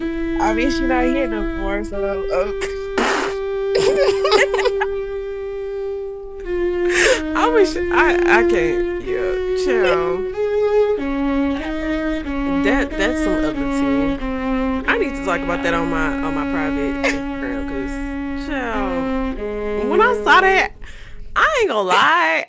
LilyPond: \new Staff \with { instrumentName = "viola" } { \time 4/4 \tempo 4 = 93 e'2. g'4~ | g'1~ | g'2 f'4 dis'4 | f'2 fis'2 |
gis'4 cis'4 dis'4 cis'4 | dis'4 cis'4 c'4 cis'4~ | cis'1~ | cis'4 c'4 gis2 | }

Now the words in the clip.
I mean, she not here no more, so. Uh. I wish I I can't. Yeah, chill. That that's some other tea. I need to talk yeah. about that on my on my private Instagram because, chill. When I saw that, I ain't gonna lie.